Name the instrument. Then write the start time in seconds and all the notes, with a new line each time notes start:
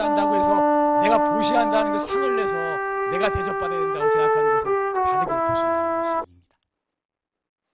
trombone
0.00 D4
2.08 G4
3.99 A4
4.65 G4
4.94 F#4
5.28 E4